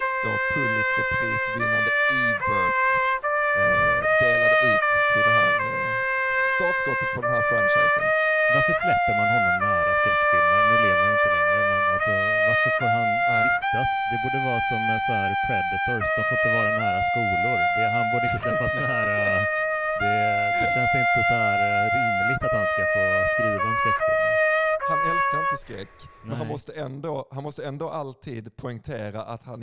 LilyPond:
\new Staff \with { instrumentName = "trumpet" } { \time 4/4 \tempo 4 = 75 c''2 d''4 c''4 | d''4 dis''4 d''4 c''4~ | c''4 d''4 dis''4 f''4 | d''2. dis''4 |
f''4 g''2. | dis''4 f''2 dis''4~ | dis''4 f''2. | dis''4. cis''8 dis''4 cis''4 | }